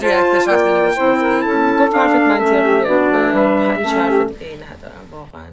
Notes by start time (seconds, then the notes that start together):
0.00 F4 C5 A5
0.44 A#3 D5 G5
0.95 C4 E4 C5
1.19 A#4
1.41 C#4 A4 A5
1.90 D4 F5
2.37 A3 C#4 E5
2.61 G4
2.84 B3 D4 F#4 D5
3.11 A3
3.30 G3 B4 E5
3.82 A3 C#4 A4
4.06 G4